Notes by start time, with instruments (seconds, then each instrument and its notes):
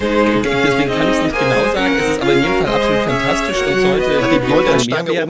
0.00 cello G#3, viola D#4, violin G#4 C5
0.43 cello C#4, viola C#4, violin F5
0.87 cello C4, viola D#4, violin D#5
1.29 cello A#3, viola G#4, violin C5 G#5
1.54 cello G#3
1.74 cello A#3, viola C#4, violin A#4 F#5
1.97 cello C4, viola D#4
2.21 cello C#4, viola F4, violin G#4 F5
2.42 viola F#4, violin A#4
2.65 cello G#3, viola G#4, violin C5 D#5
3.07 cello C#4, violin C#5 E5
3.51 cello A#3, viola F#4, violin F#5
3.73 cello F#3
3.96 cello B3, violin B4 D#5
4.18 viola E4, violin C#5
4.41 viola D#4, violin F#4 B4
4.64 cello A3, viola C#4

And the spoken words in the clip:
deswegen kann ich es nicht genau sagen. Es ist aber in jedem Fall absolut fantastisch und sollte Hat die werden.